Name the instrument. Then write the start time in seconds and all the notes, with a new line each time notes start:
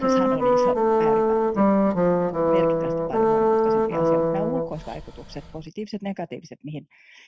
bassoon
0.00 C4
0.38 B3
0.74 A3
1.55 G3
1.94 F3
2.31 E3
3.11 A3
3.89 E3